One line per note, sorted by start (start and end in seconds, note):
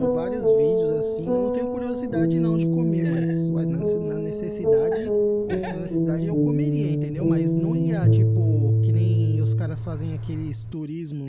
0.00 0.41 B3
0.41 1.25 A3
1.26 2.10 B3
2.12 3.79 E3
3.79 4.63 G#3
4.63 5.05 A3
5.05 5.47 G#3
5.49 5.90 F#3
5.90 6.30 E3
6.30 7.14 D3
7.20 8.02 E3
8.02 9.71 A2